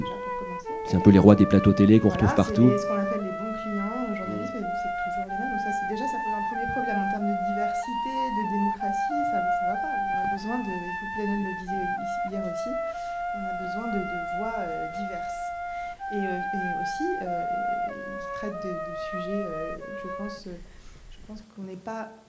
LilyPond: \new Staff \with { instrumentName = "flute" } { \time 4/4 \tempo 4 = 94 b'4 a'4 d''4 cis''4 | d''4 e''2~ e''16 f''8.~ | f''16 g''4 a''4 g''4 f''8.~ | f''16 ais''4 a''8 g''8 f''4 g''8.~ |
g''16 a''2 g''8 f''8 e''8.~ | e''16 f''2.~ f''8.~ | f''4 g''2 f''4 | cis''4 dis''2 cis''4 | }